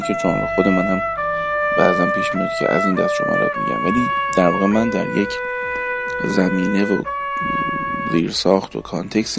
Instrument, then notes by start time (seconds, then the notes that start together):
trumpet
0.00 E5
1.17 D5
2.34 E5
2.95 D5
3.53 C#5
4.72 B4
7.04 C#5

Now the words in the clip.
که چون خود من هم بعضا پیش میاد که از این دست جملات میگم. ولی در واقع من در یک زمینه و زیر ساخت و کانتکس